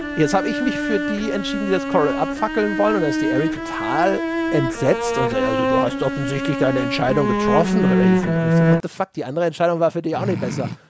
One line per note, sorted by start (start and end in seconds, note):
0.00 1.18 D4
1.19 2.36 C#4
2.36 3.53 D#4
3.55 4.73 E4
4.73 5.30 A#3
5.30 5.88 C4
5.88 7.05 C#4
7.08 7.64 G#3
7.64 8.22 F#3
8.26 8.80 E3